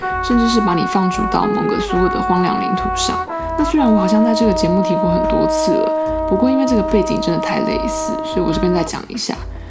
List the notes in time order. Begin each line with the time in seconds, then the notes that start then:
0.01 F#4
1.41 G#4
1.88 F#4
3.28 E4
3.75 D#4